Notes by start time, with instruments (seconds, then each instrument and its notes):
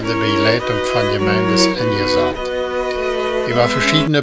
0.00 cello C#4, viola E4, violin A#4 C#5
0.58 cello D#4, viola F#4, violin B4 D#5
0.85 cello E4
1.18 cello F#3, violin A#4 C#5
1.45 viola E4
1.72 cello B2, viola D#4, violin F#4 B4
2.34 cello B3, viola F#4, violin B4 D#5
2.94 cello A3
3.49 cello G#3, viola B3, violin E5
3.81 viola C#4